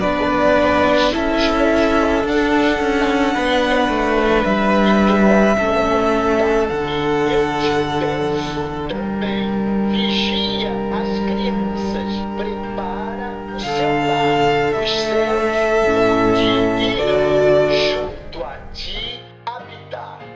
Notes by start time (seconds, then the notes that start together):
0.00 B3 D4 B4 D5
1.12 C#4 E4 A4 E5
2.24 D4 F#5
2.80 C#4
3.34 B3 B4
3.88 A3
4.44 G3 E5
5.57 A3 C#4 A4
6.68 D3 D4 F#5
8.89 G3 A#4 G5
13.61 D3 A4 F5
14.73 A3 E5
15.84 A2 C#4
16.94 D3 F#4 D5